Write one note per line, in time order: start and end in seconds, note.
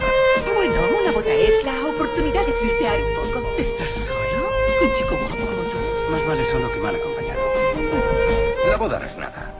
0.00 0.40 C5
0.41 1.22 A#4
1.23 1.64 A4
1.64 4.06 A#4
4.06 5.29 C5
5.31 7.34 A#4
7.34 7.75 C5
7.76 8.55 A#4
8.55 8.76 C5